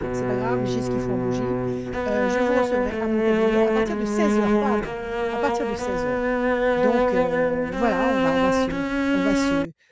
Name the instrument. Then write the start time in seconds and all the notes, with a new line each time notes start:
cello
0.02 B2
1.93 B3
2.91 A3
3.86 G#3
4.83 A#3
5.79 B3
7.72 C4
8.71 C#4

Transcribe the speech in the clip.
C'est pas grave, j'ai ce qu'il faut en bougie. Euh, je vous recevrai à mon cabinet à partir de 16 heures, pas avant. À partir de 16 heures. Donc euh, voilà, on va, on va se, on va se,